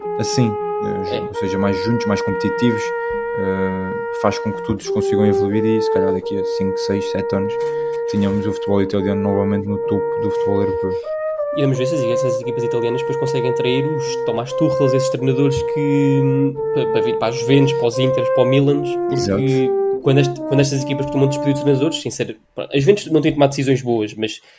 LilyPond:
\new Staff \with { instrumentName = "horn" } { \time 4/4 \tempo 4 = 87 gis'2 ais'2~ | ais'2. g'4 | a'4 ais'2.~ | ais'4 a'4 ais'2 |
dis''8 d''8 c''4 ais'2~ | ais'4 c''4 ais'2 | a'4 ais'4 c''4 f'4 | g'4 f'8 dis'8 d'2 | }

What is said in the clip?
assim. Eh, É. Ou seja, mais juntos, mais competitivos. eh, faz com que todos consigam evoluir e se calhar daqui a 5, 6, 7 anos tínhamos o futebol italiano novamente no topo do futebol europeu. E vamos ver se as, essas equipas italianas depois conseguem atrair os Tomás Tuchel, esses treinadores que hum, para, vir para as Juventus, para os Inters, para o Milans, porque quando, este- quando estas equipas costumam despedir de treinadores, sem ser, as Juventus não têm tomado decisões boas, mas